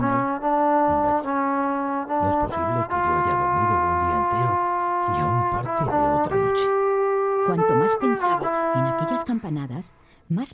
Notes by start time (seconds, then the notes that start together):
0.00 C#4
0.41 D4
1.23 C#4
2.07 D4
2.50 E4
2.89 F4
5.65 E4
5.90 D4
6.30 G4
7.57 A4
8.00 G4
8.20 F4
8.43 E4